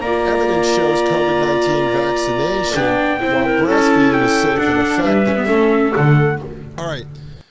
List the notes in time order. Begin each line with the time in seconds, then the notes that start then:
0.00 A#3 D5 A#5
0.07 F4
2.73 B3 D4 G5
3.20 C4 E4 C5
3.45 A#4
3.65 C#4 A4 A5
4.12 G5
4.55 D4 F#5
4.99 G3 B4 E5
5.25 C#4
5.36 B3
5.45 A3 C#4 A4
5.93 D3 A3 F#5